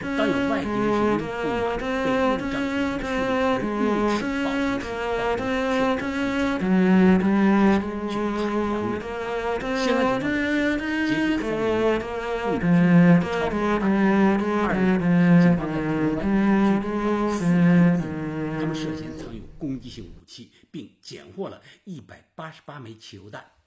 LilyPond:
\new Staff \with { instrumentName = "cello" } { \time 4/4 \tempo 4 = 100 cis'4 gis4 ais4 c'4 | cis'4 c'4 gis4 cis'4 | ais4 c'4 cis'4 fis4 | g4 gis2 ais4 |
c'4 d'4 dis'4 a4 | ais4 f4 ais8 gis8 g4 | gis8 fis8 f4 dis4 g4 | gis4 f4 dis2 | }